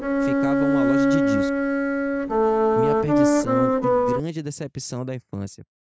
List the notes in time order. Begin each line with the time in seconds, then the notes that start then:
0.00 C#4
2.29 A3
3.06 D4
3.45 C4
3.80 B3